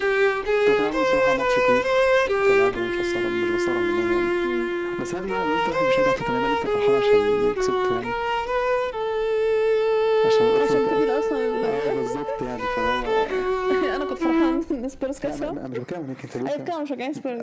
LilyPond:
\new Staff \with { instrumentName = "violin" } { \time 4/4 \tempo 4 = 131 g'4 gis'4 c''4 b'4 | c''4 g'4 f'2~ | f'2.~ f'8 ais'8~ | ais'8 c''4 ais'4 gis'4.~ |
gis'8 fis'4 ais'4 b'4 a'8~ | a'1~ | a'2.~ a'8 b'8~ | b'8 a'8 fis'2 e'4 | }